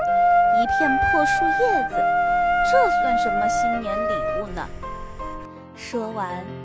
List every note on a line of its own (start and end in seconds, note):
0.00 0.64 F5
0.64 1.91 G5
1.91 3.82 F5
3.82 4.45 D#5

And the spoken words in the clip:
：“一片破树叶子，这算什么新年礼物呢？”说完